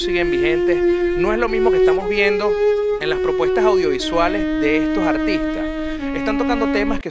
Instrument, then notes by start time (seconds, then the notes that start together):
viola
0.00 F4
1.48 F#4
2.00 G#4
3.01 F#4
4.00 D#4
5.99 C#4